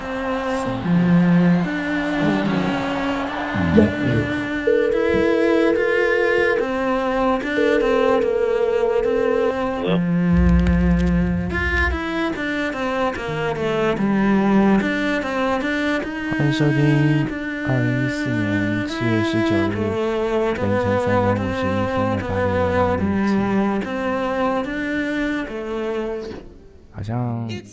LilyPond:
\new Staff \with { instrumentName = "cello" } { \time 4/4 \tempo 4 = 73 c'4 f4 d'4 cis'4 | d'2 e'4 f'4 | c'4 d'8 c'8 ais4 c'4 | f2 f'8 e'8 d'8 c'8 |
ais8 a8 g4 d'8 c'8 d'8 dis'8~ | dis'4 d'2 e'4 | a4 b4 c'4 b4 | g4 c'4 d'4 a4 | }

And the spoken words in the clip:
三秒、兩秒、一秒。Hello? 欢迎收听二零一四年七月十九日凌晨三点五十一分的《巴黎流浪日记》。好像